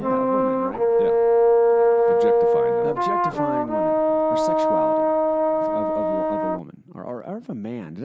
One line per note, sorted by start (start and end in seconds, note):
0.00 0.73 C4
0.76 2.95 A#3
2.95 3.32 F4
3.33 3.67 D4
3.67 6.59 D#4